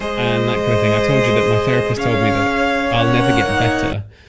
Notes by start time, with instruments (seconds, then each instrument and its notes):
0.00 cello G#3, viola G#4, violin C5 D#5
1.96 cello C#4, violin C#5 F5
2.94 cello A#3, viola C#4, violin F#5
3.47 viola D#4